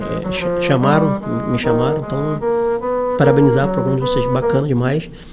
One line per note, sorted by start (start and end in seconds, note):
0.00 0.20 G#3
0.23 0.39 F#3
0.39 0.79 F3
0.80 1.20 G3
1.20 1.60 G#3
1.62 2.00 D#3
2.00 2.39 G#3
2.39 2.79 A#3
2.79 3.19 B3
3.21 3.61 A#3
3.61 3.99 F#3
3.99 4.39 B3
4.40 4.60 A#3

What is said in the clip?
cha- chamaram, me chamaram. Então, parabenizar o programa de vocês, bacana demais.